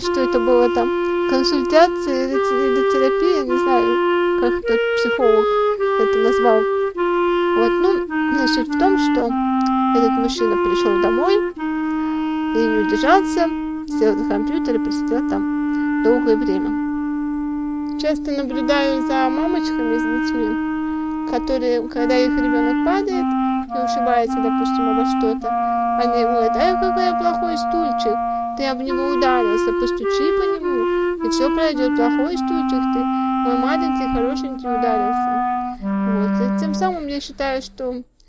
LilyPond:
\new Staff \with { instrumentName = "clarinet" } { \time 4/4 \tempo 4 = 52 f'2 g'4 f'4 | ais'8 gis'8 g'4 f'4 dis'8 d'8 | c'4 f'4 dis'2 | d'1 |
dis'2. d'4 | c'8 ais8 c'4 ais2~ | ais4 f'4 g'8 f'8 e'8 d'8 | c'2 b4 g4 | }